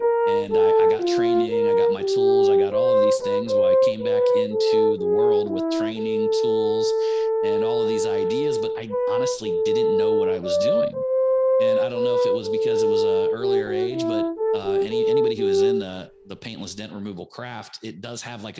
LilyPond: \new Staff \with { instrumentName = "horn" } { \time 4/4 \tempo 4 = 121 ais'4 a'4 f'4 ais'4 | g'4. c''4 b'8 c''4 | b'4 a'4 gis'4 e'4 | a'1~ |
a'2 b'4 a'4~ | a'4 d''4 c''2 | b'4 a'2 g'8 fis'8 | e'4 a'8 g'8 a'4 g'4 | }